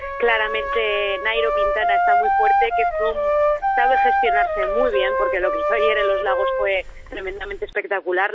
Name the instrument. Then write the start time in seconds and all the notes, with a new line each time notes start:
flute
0.00 C#5
1.33 D5
1.79 F5
2.22 G5
2.69 F5
2.90 D#5
3.13 D5
3.61 G5
4.25 F5
4.47 D#5
4.68 D5
4.92 C5
5.40 D5
6.25 C5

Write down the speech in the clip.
claramente Nairo Quintana está muy fuerte, que Froome sabe gestionarse muy bien, porque lo que hizo ayer en los lagos fue tremendamente espectacular,